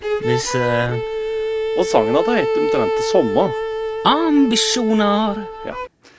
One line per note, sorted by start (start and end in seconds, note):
0.02 0.22 G#4
0.22 0.44 A4
0.44 0.88 B4
0.89 5.70 A4
5.70 5.87 B4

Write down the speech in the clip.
hvis uh, Og sangen hadde hett omtrent det samme. Ambisjoner Ja.